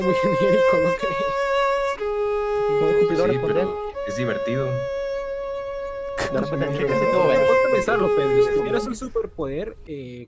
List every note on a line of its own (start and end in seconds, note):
0.00 0.98 C5
0.99 1.97 C#5
1.98 3.93 G#4
3.93 6.87 C#5
6.87 7.86 C5
7.88 8.87 G#4